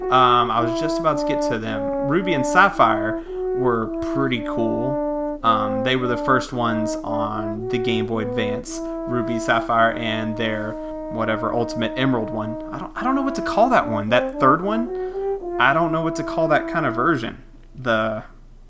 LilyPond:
\new Staff \with { instrumentName = "horn" } { \time 4/4 \tempo 4 = 111 fis'4 e'4 d'4 cis'4 | d'4 e'4 fis'4 e'4 | d'2 c'4 d'4 | dis'4 d'8 e'8 fis'4 b4 |
e'2 dis'2~ | dis'1 | e'4. d'8 c'8 d'8 e'8 fis'8 | g'8 f'8 e'2. | }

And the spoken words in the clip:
Um, I was just about to get to them. Ruby and Sapphire were pretty cool. Um, they were the first ones on the Game Boy Advance, Ruby, Sapphire, and their whatever Ultimate Emerald one. I don't I don't know what to call that one. That third one. I don't know what to call that kind of version. The